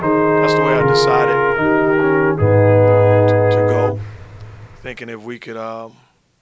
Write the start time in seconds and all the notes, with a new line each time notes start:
0.00 D#3 D#4 G#4 C5
0.77 C#3 F4 A#4
1.56 D#3 D#4 G4
2.01 C#4
2.37 G#2 B3 D#4 G#4